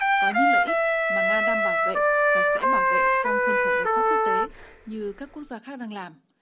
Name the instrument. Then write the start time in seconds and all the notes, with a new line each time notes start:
trumpet
0.00 G5
0.34 F5
0.66 E5
1.94 D5
2.62 C5
3.24 B4
3.84 A4